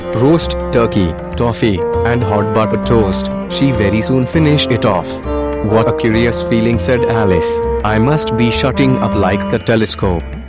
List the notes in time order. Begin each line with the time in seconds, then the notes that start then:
0.02 F3
1.75 A#3
2.19 A3
2.60 G3
3.46 F3
4.33 C3
5.23 D3
5.66 D#3
6.09 F3
6.94 A#3
7.84 A3
8.72 G3